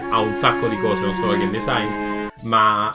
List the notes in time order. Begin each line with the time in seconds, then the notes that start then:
0.00 C#4 F4 C#5 G#5
0.72 F#3 F#4 A#5
1.14 F4
1.53 G#3 D#4 C5 G#5